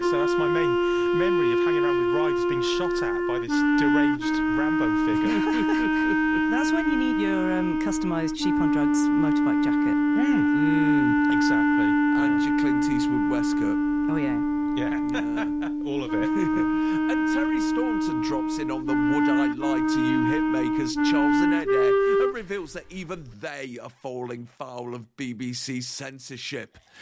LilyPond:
\new Staff \with { instrumentName = "clarinet" } { \time 4/4 \tempo 4 = 86 f'1~ | f'4 d'4 dis'2~ | dis'1 | d'1~ |
d'1~ | d'2. dis'4~ | dis'2. d'4 | dis'2 d'4 g'4 | }